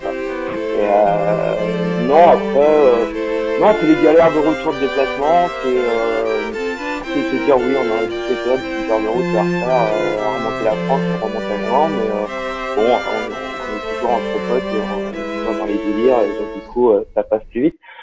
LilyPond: <<
  \new Staff \with { instrumentName = "violin" } { \time 4/4 \tempo 4 = 115 c''2. d''4~ | d''4 e''4 c''4 f''4 | e''8 f''8 g''4 e''4 f''4 | g''8 a''4 g''4 f''4 g''8~ |
g''4. a''4 g''8 f''8 e''8~ | e''8 d''2. e''8~ | e''8 f''4 e''4. d''4~ | d''4 e''4 cis''2 | }
  \new Staff \with { instrumentName = "violin" } { \time 4/4 g'4 a'8 b'8 c''2 | b'8 a'8 b'4 a'4. b'8 | c''4 d''4 c''2 | ais'8 a'8 b'8 c''8 ais'8 a'4 d''8~ |
d''8 c''2 b'4 c''8~ | c''4. b'2 c''8~ | c''8 d''4 c''2~ c''8~ | c''4 b'4 a'2 | }
  \new Staff \with { instrumentName = "viola" } { \time 4/4 e'2 g'4 a'4 | g'4 e'2 f'4 | g'2. a'8 g'8~ | g'8 c'8 d'8 e'4 f'4.~ |
f'8 e'4 f'4 g'8 f'8 g'8~ | g'8 a'4 g'2~ g'8~ | g'2~ g'8 a'4. | g'4 e'2. | }
  \new Staff \with { instrumentName = "cello" } { \time 4/4 c'8 b8 a4 e4 f4 | g4 gis4 a4 d'4 | c'4 b4 c'8 ais8 a8 d'8 | e'8 f'4 c'4 d'8 c'8 ais8~ |
ais8 c'4 f4 e8 d8 c8~ | c8 f4 g2 c'8~ | c'4 b8 c'8 b8 a8 g8 fis8 | g4 gis4 a2 | }
>>